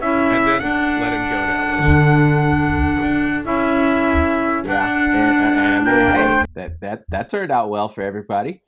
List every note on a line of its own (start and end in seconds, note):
0.00 0.60 C#4
0.00 0.60 E4
0.00 5.85 A4
0.00 0.59 E5
0.59 3.44 D4
0.59 1.78 D4
0.59 3.44 F#5
1.78 2.98 D3
3.02 3.45 D4
3.44 4.65 C#4
3.44 4.64 E4
3.44 4.65 E5
4.64 6.44 D4
4.64 5.87 D4
4.64 5.84 F#5
5.84 6.15 A#3
5.84 6.14 A#4
5.84 6.45 G5
6.14 6.45 A3
6.14 6.44 C5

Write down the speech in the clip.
and then let him go to LSU. Yeah, and, and and I mean, hey, that that that turned out well for everybody,